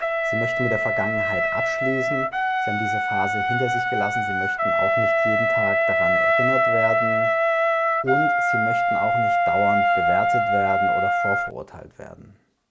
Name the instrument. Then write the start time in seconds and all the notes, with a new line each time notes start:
trumpet
0.00 E5
2.31 F#5
4.58 E5
8.07 F5